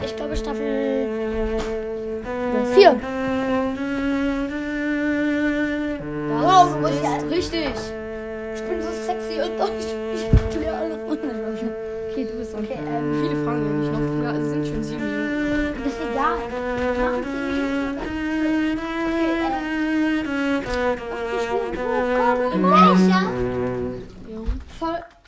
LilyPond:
\new Staff \with { instrumentName = "cello" } { \time 4/4 \tempo 4 = 80 a2. b4 | c'4 cis'4 d'2 | d2 a2~ | a1~ |
a4 d2. | d'4 ais4 b4 cis'4 | dis'4 e'4 dis'4 cis'8 b8 | ais4 b4 fis4 b,4 | }